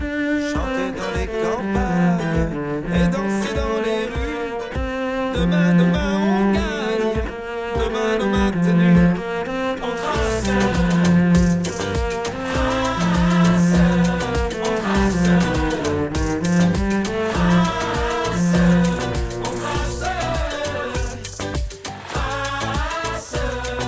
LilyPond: \new Staff \with { instrumentName = "cello" } { \time 4/4 \tempo 4 = 95 d'4 c'8 ais8 a8 g8 f8 e8 | d8 f8 g8 a4 ais4 c'8~ | c'8 f4 g4 a4 ais8~ | ais8 a8 g8 f4 ais8 c'8 ais8 |
a8 g8 f4. ais4 c'8~ | c'8 f2 ais8 a8 g8 | f8 dis8 d8 dis8 f8 g8 a8 f8 | ais4 f4 ais,2 | }